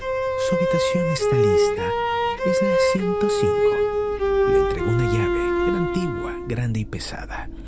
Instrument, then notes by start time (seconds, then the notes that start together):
violin
0.00 C5
1.18 G#4
1.77 A#4
2.38 C5
2.99 G#4
4.19 G4
4.77 F4